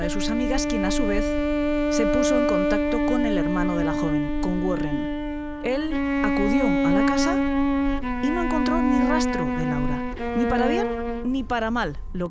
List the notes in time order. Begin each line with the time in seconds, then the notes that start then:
0.00 D4
5.89 C#4
8.01 B3
10.18 A#3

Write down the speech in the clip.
de sus amigas, quien a su vez se puso en contacto con el hermano de la joven, con Warren. Él acudió a la casa y no encontró ni rastro de Laura, ni para bien ni para mal, lo